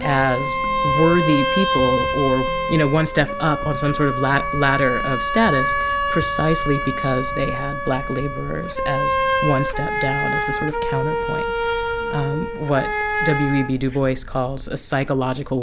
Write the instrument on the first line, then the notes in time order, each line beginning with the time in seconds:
oboe
0.00 C5
3.25 C#5
8.75 C5
9.73 G#4
10.71 A#4
12.74 G#4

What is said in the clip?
as worthy people or you know one step up on some sort of la- ladder of status precisely because they had black laborers as one step down as a sort of counterpoint um, what W.E.B. Du Bois calls a psychological